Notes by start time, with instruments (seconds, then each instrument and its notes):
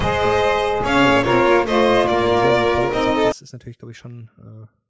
0.00 double bass G#3, saxophone G#4, violin C5 D#5
0.83 double bass C#4, violin C#5 F5
1.23 double bass C4, violin F4 C#5, saxophone A#4
1.45 double bass A#3
1.65 double bass A3, saxophone F4, violin C5 D#5
2.07 double bass A#3, violin A#4 D5
2.91 double bass C4, saxophone D#4, violin D#5
3.14 violin A4